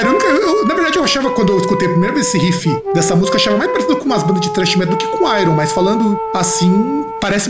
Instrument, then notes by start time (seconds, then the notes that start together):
saxophone
0.01 C5
0.40 C#5
1.21 B4
2.63 A4
2.81 G4
3.21 C5
3.62 B4
4.05 G#4
4.83 A4